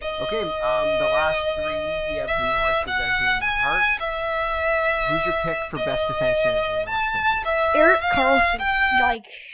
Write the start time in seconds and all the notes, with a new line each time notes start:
0.01 D#5
2.27 E5
2.87 F#5
3.41 G#5
3.99 E5
5.76 D#5
6.86 A5
7.44 E5
8.01 F5
8.58 G5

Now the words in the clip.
Okay. Um, the last three we have the Norris, the Vezina, and the Hart. Who's your pick for best defenseman of the Norris Trophy? Erik Karlsson, like